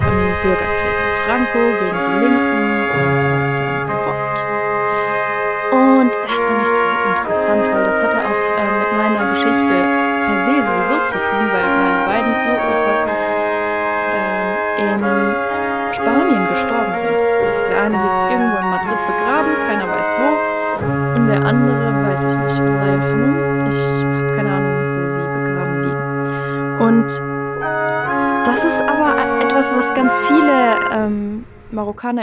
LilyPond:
<<
  \new Staff \with { instrumentName = "trumpet" } { \time 4/4 \tempo 4 = 62 dis''2 f''2 | dis''2~ dis''8 cis''4 dis''8~ | dis''4. f''2 g''8~ | g''4. gis''2 f''8~ |
f''2~ f''8 ais''8 gis''16 ais''16 gis''8~ | gis''8 fis''8 f''2.~ | f''1~ | f''8 fis''8 gis''4 fis''4 f''4 | }
  \new Staff \with { instrumentName = "trumpet" } { \time 4/4 c''2 cis''2 | c''2~ c''8 ais'4 gis'8 | ais'8 c''4 cis''4. c''8 ais'8~ | ais'8 dis''8 cis''8 c''2 gis'8~ |
gis'8 cis''2.~ cis''8 | ais'8 c''4 gis'2~ gis'8~ | gis'1~ | gis'2 cis''4 c''4 | }
  \new Staff \with { instrumentName = "trombone" } { \time 4/4 gis'1~ | gis'2~ gis'8 f'4 dis'8~ | dis'8 gis'2. g'8 | f'8 dis'2. cis'8~ |
cis'8 gis'4 ais'4 fis'4 f'8 | cis'8 dis'4 cis'2~ cis'8~ | cis'1~ | cis'8 dis'8 f'8 dis'8 cis'4 f'4 | }
  \new Staff \with { instrumentName = "double bass" } { \time 4/4 gis2 cis'4 cis4 | gis2~ gis8 ais4 c'8~ | c'8 gis4 cis'4. ais8 dis'8 | cis'8 c'8 ais8 gis2 cis'8 |
dis'8 cis'8 c'8 ais8 gis8 fis4 gis8~ | gis4. cis2~ cis8~ | cis1~ | cis4 cis'8 c'8 ais4 gis4 | }
>>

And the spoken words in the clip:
ein Bürgerkrieg. Franco gegen die Linken und so weiter und so fort. Und das fand ich so interessant, weil das hatte auch äh, mit meiner Geschichte per se sowieso zu tun, weil meine beiden Uropas ähm, in Spanien gestorben sind. Der eine liegt irgendwo in Madrid begraben, keiner weiß wo. Und der andere weiß ich nicht. Allah yarhamum. Ich habe keine Ahnung, wo sie begraben liegen. Und das ist aber e etwas, was ganz viele ähm, Marokkaner